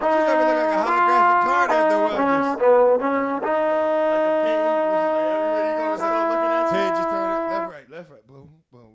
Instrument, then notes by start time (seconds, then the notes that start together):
trombone
0.01 D#4
0.86 F4
1.69 D#4
2.15 C#4
2.58 B3
2.99 C#4
3.43 D#4
5.99 E4